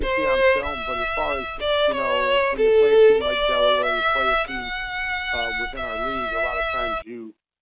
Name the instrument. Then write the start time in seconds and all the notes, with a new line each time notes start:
violin
0.02 C5
0.62 E5
1.60 D5
1.92 C#5
2.57 A4
3.20 D5
3.83 E5
4.47 F#5
5.76 E5